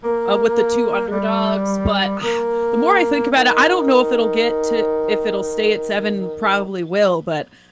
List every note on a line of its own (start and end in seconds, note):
0.03 1.10 A#3
1.10 2.21 G3
2.21 3.32 A#3
3.33 6.67 D#3